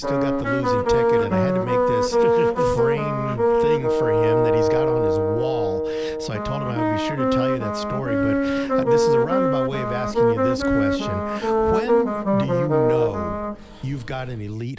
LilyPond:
\new Staff \with { instrumentName = "bassoon" } { \time 4/4 \tempo 4 = 142 cis4 cis'8 b8 ais4 fis4 | b4 ais4 b8 ais8 gis4 | ais4 dis2.~ | dis2. gis4 |
dis'4 c'4 gis4 cis'4~ | cis'8 c'8 ais4 c'4 gis4 | ais8 c'8 cis'4 gis4 a4 | ais8 gis8 g8 f8 dis4 gis4 | }